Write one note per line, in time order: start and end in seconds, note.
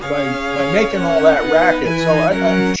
0.00 0.91 C#4
0.00 0.92 G#4
0.00 1.39 C#5
0.00 0.92 F5
0.91 1.36 A#3
0.91 1.38 C#4
0.91 1.84 F#5
1.37 1.83 B3
1.37 1.84 D#4
1.37 2.30 B4
1.84 2.30 E3
1.84 2.08 E4
1.84 2.30 G#5
2.08 2.29 D#4
2.29 2.76 F#3
2.29 2.75 C#4
2.29 2.76 A#4
2.29 2.76 F#5